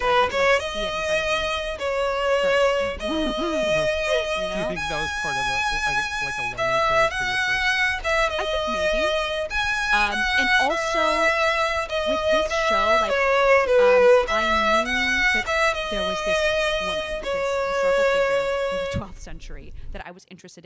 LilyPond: \new Staff \with { instrumentName = "violin" } { \time 4/4 \tempo 4 = 101 b'8 cis''8 dis''2 cis''4~ | cis''4 dis''2. | gis''2. e''4 | fis''4. e''8 dis''2 |
gis''4 fis''4 e''2 | dis''4 e''4 cis''4 b'4 | e''4 fis''4 e''8 dis''4.~ | dis''4 cis''2. | }